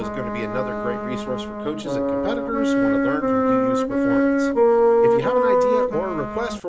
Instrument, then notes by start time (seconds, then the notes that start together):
bassoon
0.00 G#3
1.83 C#3
2.51 C#4
3.20 C4
3.87 C#4
4.54 A#3
5.20 B3
5.90 G#3